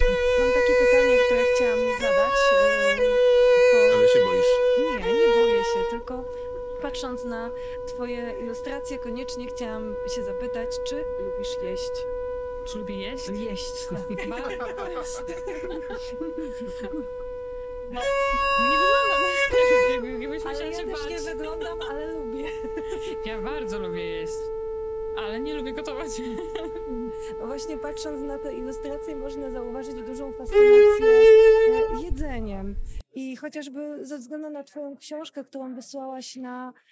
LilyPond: \new Staff \with { instrumentName = "violin" } { \time 4/4 \tempo 4 = 60 b'2 cis''4 b'4~ | b'4 ais'4 b'2~ | b'1~ | b'1~ |
b'2 cis''4. b'8 | a'1~ | a'1~ | a'2~ a'8 gis'8 a'4 | }